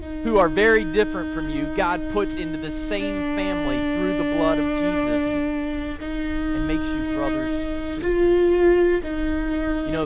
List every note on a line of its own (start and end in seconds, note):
0.00 2.99 D#4
2.99 5.99 D4
6.00 8.00 D#4
8.01 9.01 F4
9.03 10.03 D#4